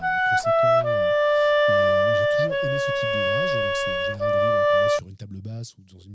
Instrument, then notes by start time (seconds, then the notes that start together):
clarinet
0.00 F#5
0.42 E5
0.83 D5
2.49 C#5
4.19 D5